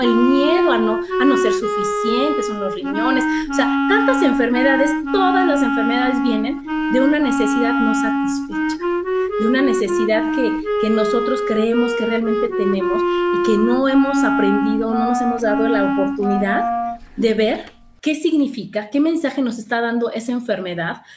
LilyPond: \new Staff \with { instrumentName = "clarinet" } { \time 4/4 \tempo 4 = 113 f'2 fis'4 gis'4~ | gis'4~ gis'16 cis'16 dis'4 cis'4.~ | cis'8 dis'4 cis'2~ cis'8~ | cis'8 dis'4 cis'2~ cis'8 |
dis'8 f'8 fis'8 gis'8 fis'8 f'8 dis'4 | gis'2 ais'4 gis'8 fis'8 | f'2 cis'2 | b4 cis'4. b8 ais4 | }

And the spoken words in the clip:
El miedo a no, a no ser suficientes, son los riñones. O sea, tantas enfermedades, todas las enfermedades vienen de una necesidad no satisfecha de una necesidad que, que, nosotros creemos que realmente tenemos y que no hemos aprendido, no nos hemos dado la oportunidad de ver qué significa, qué mensaje nos está dando esa enfermedad.